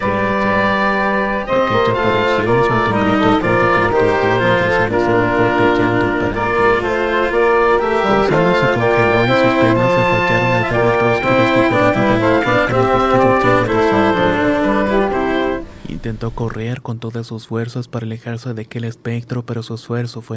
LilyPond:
<<
  \new Staff \with { instrumentName = "oboe" } { \time 4/4 \tempo 4 = 123 d''2. dis''4 | f''4 d''4 dis''4 d''4 | c''2 ais'2~ | ais'4 d''4 c''4 d''4 |
e''4 f''4 g''2 | a''2 g''2~ | g''4 f''4 e''4 d''4 | c''2 b'4 c''4 | }
  \new Staff \with { instrumentName = "saxophone" } { \time 4/4 b'2. c''4~ | c''4 ais'4. a'8 ais'4~ | ais'4. a'8 f'2~ | f'4 ais'4 c''4 ais'4~ |
ais'4 c''4 d''4 c''4~ | c''4.~ c''16 e''16 d''4 c''4 | d''8 b'8 c''8 d''8 g'2 | a'2~ a'8 g'4. | }
  \new Staff \with { instrumentName = "cello" } { \time 4/4 g'1 | f'2 dis'4 f'4 | g'4 f'4 d'2~ | d'4 f'2. |
g'4 f'2 e'4 | f'2. e'4 | d'8 e'4 d'8 c'4. d'8 | e'4 d'4. e'16 f'16 e'4 | }
  \new Staff \with { instrumentName = "bassoon" } { \time 4/4 g2. c'8 ais8 | a4 ais8 a8 g4 f4 | dis4 f4 ais,2~ | ais,4 ais4 a4 ais4 |
a8 g8 a4 ais4 c'4 | f2 ais4 c'4 | b8 g8 a8 b8 c'4. b8 | a8 g8 f8 d8 g4 c4 | }
>>